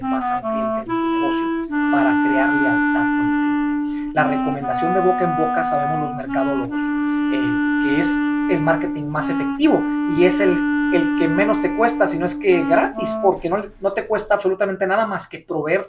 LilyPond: \new Staff \with { instrumentName = "clarinet" } { \time 4/4 \tempo 4 = 144 c'8 b8 a4 e'2 | d'1~ | d'2 c'4 b4~ | b2. cis'4 |
d'1~ | d'2 cis'4 d'4~ | d'1~ | d'2 cis'4 a4 | }